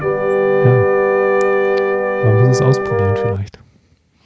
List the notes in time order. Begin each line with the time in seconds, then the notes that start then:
0.00 G3 B3 G4 D5
2.85 A#3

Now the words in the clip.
Ja. Man muss es ausprobieren vielleicht.